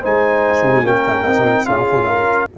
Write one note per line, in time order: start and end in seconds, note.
0.00 0.85 G#3
0.00 0.84 D#4
0.00 0.82 C5
0.00 0.86 G#5
0.83 1.25 A#3
0.83 1.25 C#4
0.83 1.65 A#4
0.83 1.65 G5
1.25 1.66 C4
1.25 1.65 D#4
1.65 2.46 C#4
1.65 2.46 F4
1.65 2.07 G#4
1.65 2.46 F5
2.07 2.46 A#4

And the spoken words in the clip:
სულებს და დასავლეთის არ მხოლოდ